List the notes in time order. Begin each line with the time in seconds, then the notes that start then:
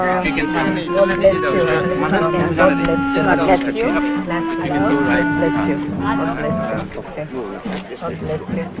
0.00 B3
0.22 C#4
0.38 D#4
0.85 F4
1.26 F#4
2.12 F4
2.53 C#4
3.81 D4
4.25 E4
4.67 D4
5.94 C#4
6.37 A3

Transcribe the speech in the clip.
We can God bless you. God bless you. God bless you. God bless you. God bless you. Okay. God bless you.